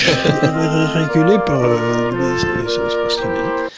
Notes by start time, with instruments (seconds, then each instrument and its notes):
0.00 bassoon C4, clarinet C4, oboe G4, flute D#5
0.52 bassoon A3, oboe F4
1.07 bassoon A#3, clarinet A#3, flute D5
1.58 bassoon D3, clarinet F4, oboe A#4
1.85 bassoon D#3
2.11 bassoon F3, oboe A4, flute C5
2.63 bassoon A#3, oboe A#4, flute D5
3.16 clarinet E4, oboe G4, flute C5